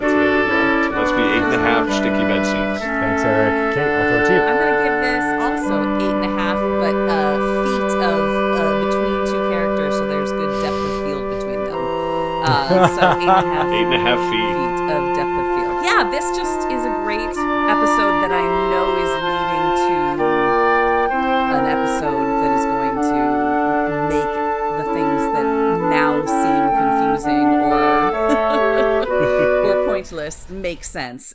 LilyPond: <<
  \new Staff \with { instrumentName = "flute" } { \time 4/4 \tempo 4 = 64 d''2 e''2 | fis''2 d''2~ | d''1~ | d''8 ais''4 a''2~ a''8~ |
a''2~ a''8 ais''4.~ | ais''8 a''4 g''2 a''8~ | a''8 fis''4 a''2~ a''8 | g''4 fis''4 e''4 d''4 | }
  \new Staff \with { instrumentName = "oboe" } { \time 4/4 a'4 fis'4 b'4 a'4~ | a'2 b'2~ | b'1~ | b'8 c''2.~ c''8~ |
c''2~ c''8 d''4 c''8~ | c''4. d''4 c''8 ais'8 a'8~ | a'1~ | a'4. d''8 cis''4 b'4 | }
  \new Staff \with { instrumentName = "clarinet" } { \time 4/4 fis'8 e'8 d'2 cis'4 | d'2. g'4~ | g'1~ | g'4. f'2~ f'8~ |
f'2.~ f'8 g'8~ | g'8 f'2 e'4.~ | e'8 d'2 e'8 cis'8 d'8 | e'8 cis'8 d'8 a'4 g'8 fis'4 | }
  \new Staff \with { instrumentName = "bassoon" } { \time 4/4 d'8 cis'8 b8 a8 g4 a4 | d2 g2~ | g1~ | g8 e4 f2~ f8~ |
f8 f'4 dis'4 d'4 e'8~ | e'8 f'4 ais4 c'4 cis'8~ | cis'8 d'2 cis'8 a8 b8 | cis'8 a8 d'4 a4 b4 | }
>>